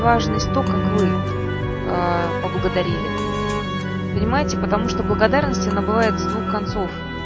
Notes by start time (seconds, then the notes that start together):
0.00 D#3
0.42 F#3
1.22 B2
2.03 B3
2.44 A#3
2.85 G#3
3.63 F#3